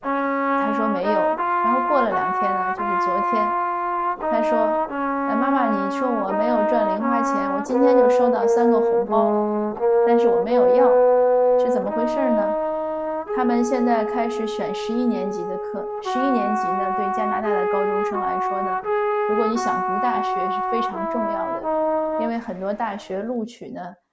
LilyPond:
\new Staff \with { instrumentName = "trombone" } { \time 4/4 \tempo 4 = 86 cis'4. dis'8 f'4 fis'4 | f'2 dis'4 cis'4~ | cis'4 dis'4 cis'4 b4 | ais4 gis4 ais4 b4~ |
b4 dis'2 gis'4~ | gis'2. fis'4~ | fis'4 gis'4 fis'4 gis'4 | fis'2 e'4 dis'4 | }